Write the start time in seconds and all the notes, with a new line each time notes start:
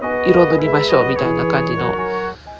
0.00 B3 F#4 B4 D#5
0.31 A#3
0.58 G#3 E4 E5
0.88 F#3 F#4 D#5
1.15 G#4 C#5
1.22 E3
1.75 F#3 F#4 A#4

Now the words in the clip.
色塗りましょうみたいな感じの。